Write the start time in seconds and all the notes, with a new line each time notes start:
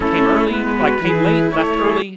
0.00 A3 C#4 E4 A4
0.48 G#3 B3 B4
0.77 F#4
1.00 E3 E4 G#4
1.51 A3 A4 C#5
1.80 G#4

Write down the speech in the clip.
came early, like came late, left early,